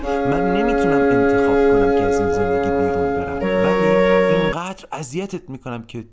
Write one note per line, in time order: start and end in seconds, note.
0.00 4.53 C#4
0.00 2.27 C#4
0.00 3.41 G#4
0.00 3.41 F5
2.31 3.40 C#3
3.40 4.53 F#3
3.40 4.53 A#4
3.40 4.53 C#5